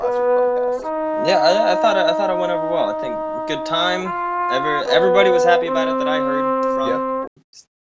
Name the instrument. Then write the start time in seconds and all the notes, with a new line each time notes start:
trombone
0.01 B3
0.82 D#4
4.04 F4
4.85 B3
5.65 C4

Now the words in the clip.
last week's podcast. Yeah, I, I thought it, I thought it went over well. I think good time. Every everybody was happy about it that I heard from. Yep. It's-